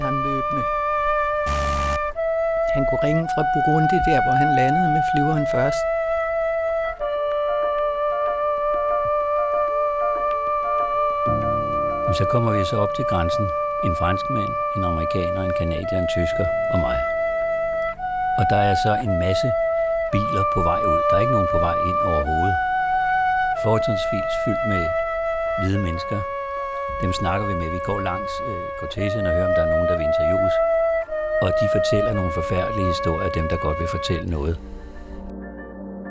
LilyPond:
\new Staff \with { instrumentName = "flute" } { \time 4/4 \tempo 4 = 56 d''2 e''4 fis''4~ | fis''4 e''4. d''4.~ | d''1~ | d''2~ d''8. e''4~ e''16~ |
e''8. fis''4 e''4 d''4~ d''16~ | d''8. fis''4~ fis''16 e''2 | cis''2. dis''4 | e''4 dis''4 cis''2 | }